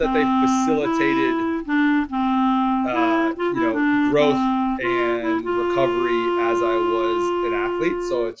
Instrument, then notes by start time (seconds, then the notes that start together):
clarinet
0.02 C4
0.81 E4
1.65 D4
2.09 C4
2.91 E4
3.36 F4
3.54 E4
3.72 D4
4.17 C4
4.80 F4
5.20 E4
5.43 F4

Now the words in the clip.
that they facilitated uh, you know, growth and recovery as I was an athlete. So it's